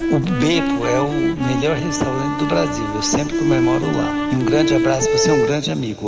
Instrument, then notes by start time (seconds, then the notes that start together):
viola
0.00 E4
0.26 B3
0.52 C#4
0.81 D4
1.11 E4
1.37 C#4
1.65 D4
3.31 E4
3.82 D4
4.40 E4
4.98 A4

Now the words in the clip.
O Bepo é o melhor restaurante do Brasil, eu sempre comemoro lá. E um grande abraço, você é um grande amigo.